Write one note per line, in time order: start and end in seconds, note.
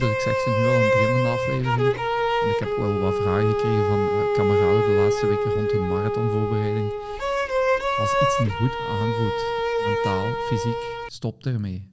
0.00 1.60 C5
1.64 1.78 A#4
1.78 1.94 G#4
1.97 2.62 A#4
2.63 7.19 G#4
7.19 7.49 C#5
7.49 7.80 C5
7.80 8.45 C#5
8.48 11.09 A#4